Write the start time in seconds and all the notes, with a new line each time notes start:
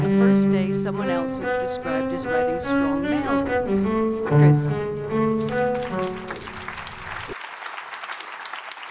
0.00 G3
1.00 C4
1.42 B3
1.82 C4
2.24 B3
2.63 C#4
3.03 D4
3.25 C#4
3.47 B3
3.66 G3
3.84 A3
4.30 D3
4.68 G#3
5.10 A3
5.49 B3
5.90 F#3